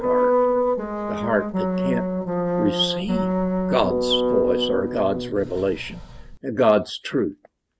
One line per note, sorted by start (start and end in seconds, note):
0.00 0.76 B3
0.76 1.52 G#3
1.52 2.25 F#3
2.25 3.02 F3
3.07 3.80 F#3
3.80 5.34 B2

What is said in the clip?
heart the heart that can't receive God's voice or God's revelation, God's truth.